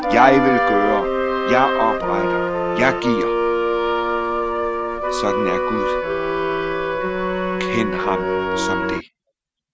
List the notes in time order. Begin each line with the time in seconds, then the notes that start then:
0.00 B3 D4 D5 F5
0.51 G4
0.98 C4 C5 D#5
2.00 F3 F4 A#4
2.52 A4
3.00 A#3 A#4 D5
5.01 B3 F#4 B4
6.01 E3 G4 C#5
6.97 F#3 F#4
8.00 F#2 A#4
8.53 E4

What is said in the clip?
Jeg vil gøre. Jeg opretter. Jeg giver. Sådan er Gud. Kend ham som det.